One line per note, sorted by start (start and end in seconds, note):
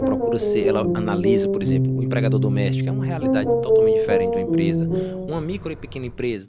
0.00 0.19 C4
0.19 0.39 A#3
0.39 0.60 G#3
0.60 0.81 G3
0.83 1.22 F3
1.22 1.64 G3
1.64 3.21 C3
3.21 3.42 C4
3.45 3.65 A#3
3.65 4.07 A3
4.08 4.46 A#3
4.46 4.88 E3
4.90 5.32 F#3